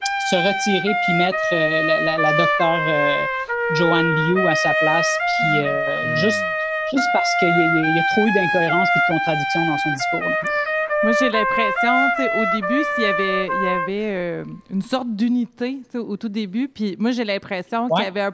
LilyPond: \new Staff \with { instrumentName = "trumpet" } { \time 4/4 \tempo 4 = 138 g''2 f''4 dis''4~ | dis''4 d''4 c''2 | ais'2 dis''2 | f''4 dis''2. |
f''2 g''4 gis''4 | f''4 g''2 f''8 dis''8 | d''8 dis''8 d''4 c''4 f''4 | e''4 d''2 c''4 | }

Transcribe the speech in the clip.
se retirer puis mettre euh, la, la, la docteure euh, Joanne Liu à sa place, puis euh, Mm. juste, juste parce qu'il y, a- y trop eu d'incohérences puis de contradictions dans son discours. là. Moi, j'ai l'impression, tu sais, au début, s'il y avait, il y avait euh, une sorte d'unité, tu sais, au tout début, puis moi, j'ai l'impression qu'il y avait un